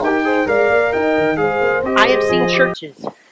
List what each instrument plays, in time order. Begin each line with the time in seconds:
0.00 tuba D#4, trombone G4, horn A#4, trumpet G5
0.23 trombone G#4, horn C5
0.46 tuba G#3, trombone A#4, horn D5, trumpet F5
0.68 tuba A#3
0.92 tuba D#4, horn D#5, trumpet G5
1.17 tuba D#3
1.36 tuba G#3, trombone G#4, horn C5, trumpet F5
1.60 tuba A#3
1.82 tuba C4, trombone G4, trumpet D#5
2.06 tuba G#3
2.28 tuba F3, trombone G#4
2.52 trombone G4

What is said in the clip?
life. I have seen churches,